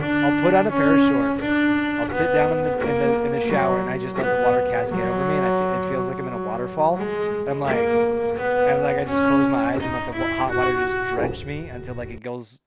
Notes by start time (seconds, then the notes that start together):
0.00 D4
0.69 C#4
1.40 D4
2.11 B3
2.83 A#3
3.49 F#3
4.22 B3
4.91 F#3
6.99 G#3
7.70 A#3
8.37 B3
9.06 C#4
9.80 D#4
10.13 E4
10.48 F#4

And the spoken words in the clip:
I'll put on a pair of shorts. I'll sit down in the in the in the shower and I just let the water cascade over me and I feel, it feels like I'm in a waterfall. And I'm like, and like I just close my eyes and let the hot water just drench me until like it goes